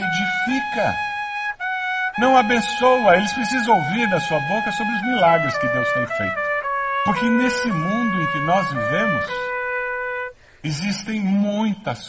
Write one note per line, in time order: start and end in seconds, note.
0.00 0.48 F#5
0.48 1.54 G#5
1.59 2.12 F#5
2.13 3.68 G#5
3.68 3.95 F#5
3.96 5.02 G#5
5.02 5.27 F#5
5.27 5.53 E5
5.53 6.06 D5
6.09 6.35 E5
6.35 6.62 D5
6.62 7.15 C#5
7.15 7.68 B4
7.69 8.74 C#5
8.74 9.27 D5
9.28 10.34 B4